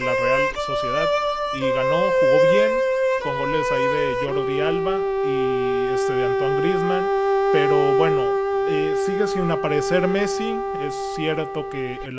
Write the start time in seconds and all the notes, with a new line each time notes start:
0.00 C5
0.55 D5
1.60 C5
3.20 B4
4.29 G4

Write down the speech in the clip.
la Real Sociedad, y ganó, jugó bien, con goles ahí de Jordi Alba y este de Antoine Griezmann. Pero bueno, eh, sigue sin aparecer Messi. Es cierto que el